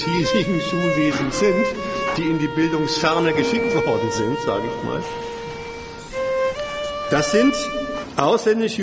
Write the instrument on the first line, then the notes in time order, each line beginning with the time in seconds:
violin
0.00 A#4
0.21 C5
0.41 C#5
1.30 C5
1.75 C#5
2.18 A#4
6.11 C5
6.55 D5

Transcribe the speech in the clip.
hiesigen Schulwesens sind, die in die Bildungsferne geschickt worden sind, sage ich mal. Das sind ausländische